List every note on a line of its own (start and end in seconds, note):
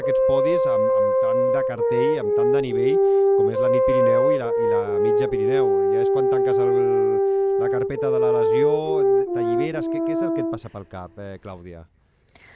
0.00 1.76 C5
1.76 2.19 A#4
2.19 2.63 G#4
2.68 3.53 G4
3.53 4.41 C5
4.41 4.85 A#4
4.85 5.28 G#4
5.28 7.93 G4
7.94 8.82 A4
8.85 9.26 G4
9.26 9.70 F4
9.71 10.60 E4